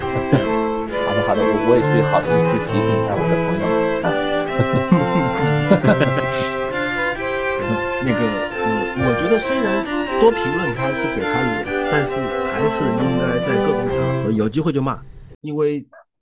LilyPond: <<
  \new Staff \with { instrumentName = "violin" } { \time 4/4 \tempo 4 = 134 c''2 d''4 c''8 b'8 | c''4 b'4 a'4 b'4 | c''4 d''4 e''4 f''4~ | f''4 e''2 f''4 |
g''4 a''4 ais''4 a''4 | g''4. a''8 ais''4 a''4 | g''4 f''4 g''8 f''8 e''4~ | e''4 d''2 c''4 | }
  \new Staff \with { instrumentName = "saxophone" } { \time 4/4 g'4 a'4 b'4 a'4~ | a'4 gis'4 e'4 gis'4 | a'4 g'2 a'4~ | a'8 b'8 c''2~ c''8 b'8 |
c''2 d''4 a'4 | d''4 c''4 f'8 g'8 a'8. ais'16 | c''8 ais'8 a'4 g'2 | a'2 g'2 | }
  \new Staff \with { instrumentName = "cello" } { \time 4/4 e'2 f'4 e'4 | f'8 d'8 b8 c'16 d'16 c'4 e'4~ | e'4 d'4 c'2 | d'4 g'2 f'4 |
g'4 f'2.~ | f'4 e'4 d'8 c'8 f'4 | e'4 f'4 d'4 c'4~ | c'2 b4 e'4 | }
  \new Staff \with { instrumentName = "double bass" } { \time 4/4 c'4 a4 gis4 a4 | d4 e4 a,4 e4 | a4 b4 c'4 f4 | d4 c4 c'4 d'4 |
e'4 f'4 d'4 c'4 | ais4 c'4 d'8 e'8 f'4 | c'4 d'4 b4 c'8 b8 | a8 g8 f4 g4 c4 | }
>>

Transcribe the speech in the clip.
对啊，好的好的，我我也去好心去提醒一下我的朋友们啊。嗯， 那个呃，我觉得虽然多评论他是给他脸，但是还是应该在各种场合有机会就骂，因为